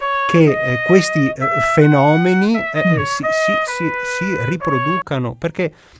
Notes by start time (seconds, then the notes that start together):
0.00 C#5
0.46 D#5
1.39 E5
1.80 F#5
2.53 E5
2.75 D#5
2.97 C#5
3.22 D#5
3.67 B4
4.60 C#5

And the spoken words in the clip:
che eh, questi eh, fenomeni eh, mm. Eh, si, si, si, si, riproducano, perché